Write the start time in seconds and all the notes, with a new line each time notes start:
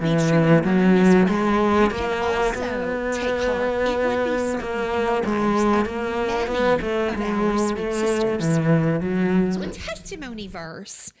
0.00 E3
0.64 F#3
1.28 G#3
1.91 A#3
2.54 B3
4.60 A#3
5.25 G#3
5.85 A#3
6.47 B3
6.81 A3
7.15 G#3
7.77 A3
8.39 E3
9.00 F#3